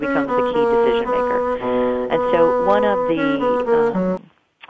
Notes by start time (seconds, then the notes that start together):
0.01 C#4
0.27 B3
0.52 A#3
1.04 B3
1.59 B2
2.09 B3
3.15 C#4
3.38 B3
3.65 A#3
3.93 F#3